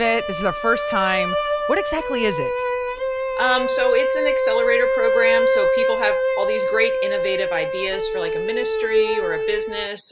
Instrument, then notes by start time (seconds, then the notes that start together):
violin
0.00 D5
1.99 B4
2.97 C5
7.90 A4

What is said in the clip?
it, this is our first time. What exactly is it? Um, so it's an accelerator program. So people have all these great innovative ideas for like a ministry or a business